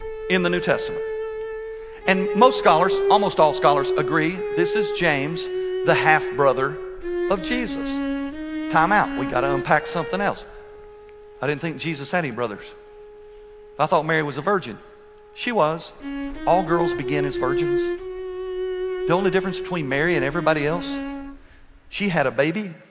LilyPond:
\new Staff \with { instrumentName = "viola" } { \time 4/4 \tempo 4 = 90 a'2. gis'4 | g'4 fis'4. gis'4 fis'8~ | fis'2~ fis'8 f'8 dis'8 cis'8~ | cis'8 dis'4 cis'8 f'8 ais'4 gis'8~ |
gis'1~ | gis'1 | cis'8 dis'8 f'8 fis'8 f'4 fis'4~ | fis'2 f'8 dis'8 cis'4 | }